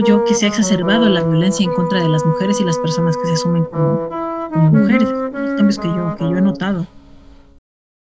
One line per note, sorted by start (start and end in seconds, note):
0.00 0.40 A#3
0.40 0.60 G#3
0.60 0.80 F#3
0.80 1.62 E3
1.63 3.68 B3
3.71 4.09 E3
4.09 4.50 E4
4.50 4.70 D#4
4.73 4.90 C#4
4.90 5.31 C4
5.31 5.72 C#4
5.76 6.17 G#3
6.18 6.59 C#3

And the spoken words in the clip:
yo que se ha exacerbado la violencia en contra de las mujeres y las personas que se asumen como, como mujeres. Esos son los cambios que yo, que yo he notado.